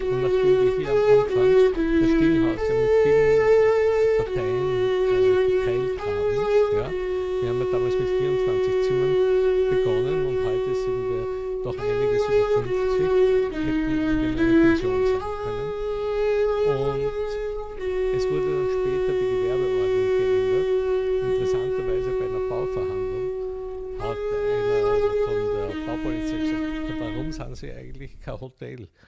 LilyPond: \new Staff \with { instrumentName = "viola" } { \time 4/4 \tempo 4 = 70 fis'4 gis'8 fis'8 e'4 a'4~ | a'4 fis'2 gis'4 | fis'1~ | fis'4.~ fis'16 gis'4 fis'4 dis'16~ |
dis'8. e'8 fis'8 gis'2~ gis'16~ | gis'8. fis'2.~ fis'16~ | fis'1 | gis'2 dis'2 | }